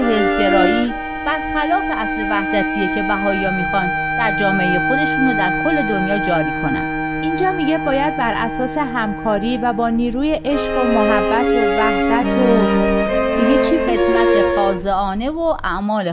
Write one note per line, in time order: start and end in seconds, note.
0.00 0.86 D4
0.00 0.43 G4
0.00 10.50 A#4
0.00 0.86 F5
0.46 0.86 F4
0.86 11.36 D#4
0.86 3.44 D#4
0.86 10.50 G5
3.44 10.51 D#3
10.50 11.37 C4
10.50 12.21 G#4
10.50 11.36 D#5
11.36 13.07 C#4
11.36 12.20 C#4
11.36 12.23 F5
12.20 13.06 G3
12.20 13.07 A#4
12.20 13.94 D#5
13.07 13.93 A3
13.07 13.95 C4
13.07 13.92 C5
13.93 14.79 A#3
13.93 14.82 F4
13.93 14.79 A#4
13.93 14.80 C#5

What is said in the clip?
حزبگرایی برخلاف اصل وحدتیه که بهایی می‌خوان در جامعه خودشون رو در کل دنیا جاری کنن. اینجا میگه باید بر اساس همکاری و با نیروی عشق و محبت و وحدت و دیگه چی بود؟ خدمت خاضعانه و اعمال